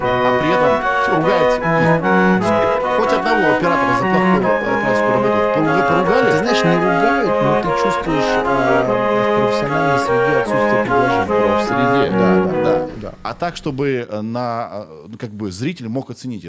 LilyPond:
<<
  \new Staff \with { instrumentName = "clarinet" } { \time 4/4 \tempo 4 = 149 dis''4. e''8 fis''4 dis''4 | gis''4 fis''4 e''4 dis''8 e''8 | fis''4 gis''4 ais''4 gis''4~ | gis''4 dis''4 f''4 fis''4 |
gis''8 fis''16 gis''16 f''4 dis''4 cis''4 | dis''8 fis''8 f''4 dis''2 | f''4 g''4 gis''4 f''4 | dis''4 f''4 ais'4 b'4 | }
  \new Staff \with { instrumentName = "saxophone" } { \time 4/4 b'2 cis''4 b'4~ | b'4 ais'4 b'2 | ais'8 b'8 cis''2 c''8 ais'8 | c''2 cis''2 |
dis''4. cis''8 c''4 ais'4 | gis'4. ais'8 c''2 | cis''2 c''4 gis'8 ais'8 | c''4 cis''4 fis'2 | }
  \new Staff \with { instrumentName = "trombone" } { \time 4/4 fis'1 | e'8 dis'8 cis'4 gis'4 fis'4~ | fis'8 dis'8 f'4 fis'8 f'8 dis'8 cis'8 | dis'4 gis'2 ais'4 |
gis'2~ gis'8 fis'8 f'4 | dis'4 f'8 g'8 gis'2~ | gis'4 ais'4 dis'4 f'8 fis'8 | gis'2 cis'4 b4 | }
  \new Staff \with { instrumentName = "cello" } { \time 4/4 b,4 b4 ais4 b4 | e4 fis4 gis8 ais8 b8 cis'8 | dis'4 cis'4 fis4 gis4~ | gis2 cis'8 c'8 ais4 |
c'4 cis'4 gis4 ais4 | c'4 cis'4 gis2 | cis'4 ais4 gis4 cis'4 | gis4 cis4 fis4 dis4 | }
>>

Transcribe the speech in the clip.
а при этом ругают их. Да. Хоть одного оператора за плохую операторскую работу поруга- поругали, Ты знаешь, не ругают, но ты чувствуешь а, в профессиональной среде отсутствие предложений. в профсреде. Да, да, да. да. А так, чтобы э, на, э, как бы зритель мог оценить.